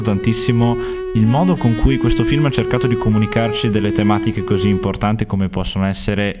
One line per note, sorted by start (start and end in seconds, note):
0.00 1.23 F#4
1.23 1.54 C#4
1.56 1.87 D#4
1.87 2.49 E4
2.49 3.11 F#4
3.12 3.73 G#4
3.75 4.35 E4
4.35 4.97 F#4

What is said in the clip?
tantissimo il modo con cui questo film ha cercato di comunicarci delle tematiche così importanti come possono essere